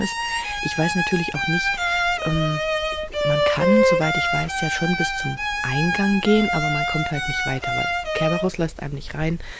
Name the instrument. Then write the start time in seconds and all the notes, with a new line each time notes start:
violin
0.00 A#5
0.44 G#5
1.34 G5
1.77 F5
2.18 D#5
3.13 D5
3.58 C5
4.01 F5
4.48 G5
5.36 G#5
6.24 F5
7.13 F#5
7.61 F5
8.04 D#5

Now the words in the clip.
ist. Ich weiß natürlich auch nicht, ähm, man kann, soweit ich weiß, ja schon bis zum Eingang gehen, aber man kommt halt nicht weiter, weil Kerberos lässt einem nicht rein,